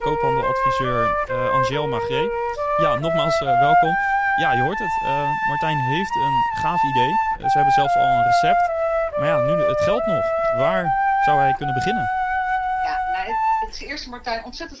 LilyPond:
\new Staff \with { instrumentName = "flute" } { \time 4/4 \tempo 4 = 140 ais'4 c''4 d''4 c''4 | ais'2 d''4 e''4 | f''4 g''2 a''4~ | a''2~ a''16 ais''4 a''8.~ |
a''4~ a''16 g''4 f''4.~ f''16~ | f''16 e''4 d''2 e''8.~ | e''4~ e''16 g''4.~ g''16 fis''4~ | fis''2. a''4 | }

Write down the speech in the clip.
Koophandel adviseur Angel Magré. Ja, nogmaals welkom. Ja, je hoort het. Martijn heeft een gaaf idee. ze hebben zelfs al een recept. Maar ja, nu het geld nog. Waar zou hij kunnen beginnen? Ja, nou, het, het is eerst Martijn, ontzettend